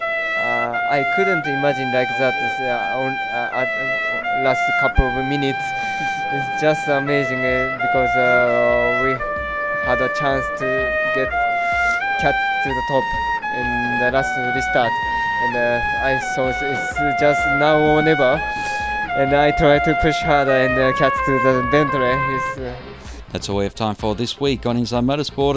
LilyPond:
\new Staff \with { instrumentName = "trumpet" } { \time 4/4 \tempo 4 = 85 e''4 f''4 g''2~ | g''4 e''4 f''4 g''4~ | g''2 e''4 f''4 | e''4 d''2 dis''4 |
f''4 g''4 ais''4 gis''4 | fis''4 ais''4 gis''4 fis''4 | f''4 fis''4 gis''4 f''4~ | f''4 dis''8 cis''8 c''8 cis''8 c''4 | }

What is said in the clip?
uh, I couldn't imagine like that uh, on, uh, at last couple of minutes. it's just amazing uh, because we had a chance to get cat to the top in the last restart, and uh, I saw it's just now or never. And I try to push harder and uh, catch to the Bentley. It's, uh, That's all we have time for this week on Inside Motorsport.